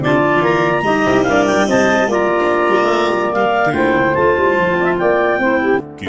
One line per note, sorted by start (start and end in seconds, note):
0.00 0.41 D4
0.00 0.83 F4
0.00 0.83 D5
0.00 0.43 A5
0.41 0.83 A#3
0.41 1.23 A#5
0.83 1.27 D#4
0.83 1.24 G4
0.83 1.25 D#5
1.23 1.67 D4
1.23 1.67 A#4
1.23 1.67 D5
1.23 1.43 F5
1.46 1.67 G5
1.67 2.06 C4
1.67 2.08 C5
1.67 2.08 D#5
1.67 2.10 A5
2.06 4.13 A#3
2.06 3.32 F4
2.06 3.74 D5
2.06 3.33 A#5
3.33 3.73 A#4
3.33 3.73 F5
3.73 4.14 E4
3.73 4.78 C5
3.73 4.14 G5
4.14 4.36 A3
4.14 5.41 F4
4.14 4.97 A5
4.37 4.57 G3
4.57 4.98 F3
4.79 4.84 D5
4.79 4.94 E5
4.98 5.38 A#3
4.98 5.39 D5
4.98 5.80 G5
5.38 5.79 C4
5.38 5.80 E4
5.38 5.59 C5
5.60 5.80 G4